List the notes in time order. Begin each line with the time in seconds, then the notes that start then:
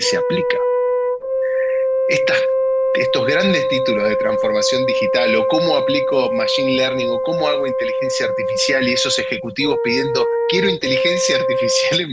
0.00 B4
1.21 C5
9.59 A#4
10.82 C5